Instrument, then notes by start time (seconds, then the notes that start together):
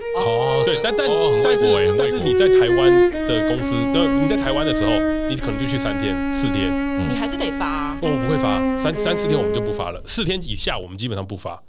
viola
0.00 A#4
0.86 G#4
2.22 F#4
2.66 F4
3.12 D#4
3.59 C#4
4.46 D#4
5.40 C#4
8.02 C4
8.93 G#3